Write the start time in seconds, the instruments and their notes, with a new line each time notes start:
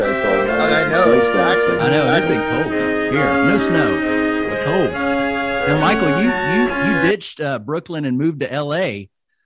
0.00 double bass C4, cello G4, clarinet C5, trumpet E5
0.26 double bass A#3
0.47 double bass A3, cello F4, trumpet F5
0.91 double bass A#3, clarinet A#4, trumpet D5
1.79 double bass D#3, cello D#4, trumpet G5
2.27 double bass D#4
2.68 double bass C4, clarinet G#4, trumpet D#5
3.14 double bass C#4, cello C#4, trumpet F5
3.55 cello D#4, clarinet G4, trumpet D#5
4.00 double bass C4, clarinet G#4
4.43 double bass G#3, cello G#4
4.50 clarinet C5
4.91 double bass C#4, clarinet C#5, trumpet F5
5.59 double bass B3
5.79 double bass A3, cello C#4, trumpet F#5
6.03 double bass G#3
6.22 double bass F#3, cello F#4, trumpet A5
6.68 double bass C#4, cello F4, trumpet G#5
6.93 clarinet B4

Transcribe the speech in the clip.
I thought. Not I know exactly. I know exactly. it's been cold yeah. here. No snow, but cold. Now, Michael, you you you ditched uh, Brooklyn and moved to L.A.